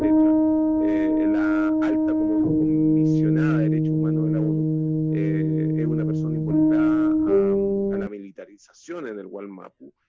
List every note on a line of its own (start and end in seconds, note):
0.00 2.43 D#4
2.45 6.49 D#3
6.49 7.27 D#4
7.27 8.07 G3